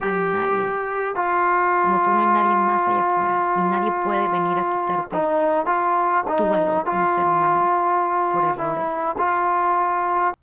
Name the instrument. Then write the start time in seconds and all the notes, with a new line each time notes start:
trombone
0.01 G4
1.15 F4
5.13 D#4
5.65 F4
6.28 D#4
6.85 F4
8.57 E4
9.18 F4